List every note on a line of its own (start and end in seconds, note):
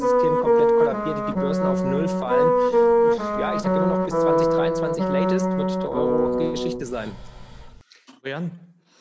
0.00 0.43 B3
0.43 0.89 A#3
0.91 1.34 G#3
1.34 2.25 F#3
2.26 2.71 B3
2.71 3.16 A#3
3.17 3.62 G#3
3.62 4.08 F#3
4.09 4.97 E3
4.97 5.88 F#3
5.90 6.81 B2